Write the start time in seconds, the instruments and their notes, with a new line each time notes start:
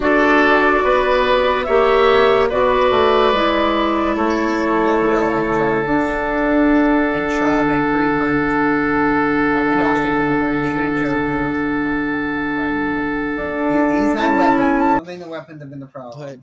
0.00 bassoon D4, clarinet F#4, oboe A4, flute D5
0.83 bassoon B3, oboe B4
1.64 bassoon A#3, clarinet G4, oboe C#5, flute E5
2.49 bassoon B3, clarinet F#4, oboe B4, flute D5
2.90 bassoon A3
3.32 bassoon G#3, clarinet E4
4.16 bassoon A3, oboe A4, flute C#5
5.83 bassoon D4, clarinet D4, flute F#5
7.51 bassoon D3
13.35 bassoon D4
14.16 bassoon C#4, clarinet E4, flute A5
14.59 flute G#5
14.79 flute A5